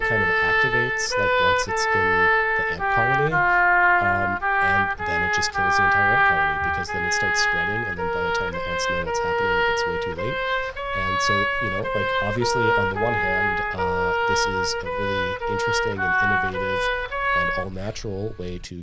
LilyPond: \new Staff \with { instrumentName = "oboe" } { \time 4/4 \tempo 4 = 109 a'2 b'4 a'4~ | a'4 g'4 f'2 | g'4 gis'4 g'2~ | g'8 gis'2 ais'4 c''8~ |
c''8 ais'2 c''4 cis''8~ | cis''4. c''4 ais'4 gis'8~ | gis'4 ais'2 b'4 | ais'4 fis'4 b'4 cis''4 | }